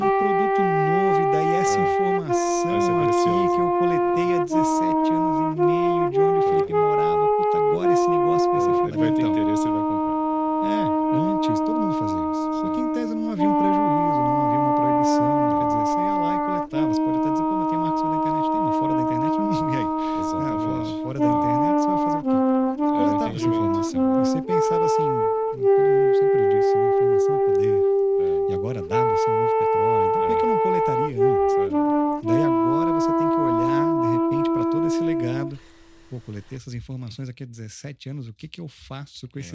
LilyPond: \new Staff \with { instrumentName = "saxophone" } { \time 4/4 \tempo 4 = 54 g'2 f'2 | dis'4 f'8 g'8 gis'4 f'4 | dis'1 | d'2. dis'4~ |
dis'2. d'4 | c'8 d'8 e'8 c'8 a'4 g'4~ | g'2 a'2 | g'8 d'8 e'2. | }